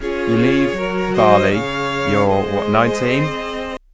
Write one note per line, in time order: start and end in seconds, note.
0.00 0.72 C#4
0.00 0.74 F4
0.00 0.77 G#4
0.00 1.14 C#5
0.72 1.48 F#3
0.72 1.50 F#4
0.72 1.14 A#4
1.14 1.50 C5
1.14 1.52 D#5
1.50 2.28 C#3
1.50 3.77 G#4
1.50 2.26 C#5
1.50 2.28 F5
2.26 3.04 G#3
2.26 3.77 C5
2.26 3.77 D#5
3.04 3.77 C4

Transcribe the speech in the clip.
you leave Bali. You're what, 19?